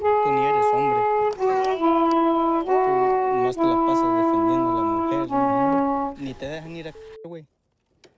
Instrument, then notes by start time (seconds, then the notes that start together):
saxophone
0.00 G#4
1.35 F#4
1.76 E4
2.64 F#4
3.53 E4
5.26 C#4